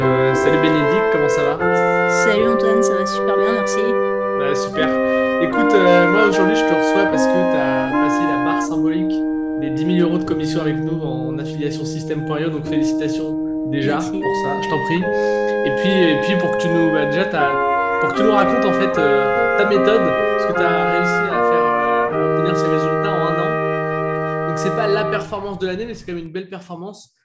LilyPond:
<<
  \new Staff \with { instrumentName = "trumpet" } { \time 4/4 \tempo 4 = 76 c''2 f''4 d''4~ | d''2 dis''4 f''4 | g''4 gis''2 g''4~ | g''1~ |
g''2 ais''4 gis''4~ | gis''2 f''4 dis''4 | f''4 dis''4 f''4 d''4 | dis''1 | }
  \new Staff \with { instrumentName = "horn" } { \time 4/4 g'4 a'8 b'8 c''2 | b'2 c''4 ais'4~ | ais'4 c''4 ais'2~ | ais'1~ |
ais'2. c''4~ | c''2 gis'8 ais'8 c''4~ | c''2. ais'4~ | ais'1 | }
  \new Staff \with { instrumentName = "trombone" } { \time 4/4 e'2 a'4 g'4~ | g'2. f'4 | dis'2 f'4 dis'4~ | dis'1~ |
dis'1~ | dis'2 f'4 g'4 | gis'4 g'4 gis'4 f'4 | g'1 | }
  \new Staff \with { instrumentName = "tuba" } { \time 4/4 c'8 b8 a4 f4 g4~ | g2 c'4 d'4 | dis'4 c'4 d'4 dis'4~ | dis'4 dis2. |
dis'2 g4 gis4~ | gis2 cis'4 c'4 | gis8 ais8 c'8 gis8 f4 ais4 | dis1 | }
>>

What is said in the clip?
Euh, salut Bénédicte, comment ça va? Salut Antoine, ça va super bien, merci. Bah, super. Écoute, euh, moi aujourd'hui je te reçois parce que tu as passé la barre symbolique des 10 000 euros de commission avec nous en affiliation System.io. Donc félicitations déjà pour ça, je t'en prie. Et puis, et puis pour que tu nous, bah, déjà, pour que tu nous racontes en fait euh, ta méthode, parce que tu as réussi à faire, euh, à obtenir ces résultats en un an. Donc c'est pas la performance de l'année, mais c'est quand même une belle performance.